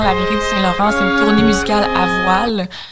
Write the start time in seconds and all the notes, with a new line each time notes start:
0.00 G#3 G#4 C5 D#5
0.82 C#4 C#5 F5
1.26 F#5
1.64 C4 D#5 G#5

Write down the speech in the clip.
La virée du Saint-Laurent, c'est une tournée musicale à voile.